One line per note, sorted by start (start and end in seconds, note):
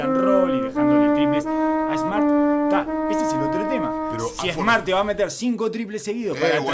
0.00 0.71 C4
0.74 1.43 D4
1.43 2.13 D#4
2.13 2.84 D4
2.85 4.26 D#4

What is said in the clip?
and roll y dejándole triples a Smart. Ta, ese es el otro tema. Pero si a Smart te va a meter cinco triples seguidos Eh, para bueno.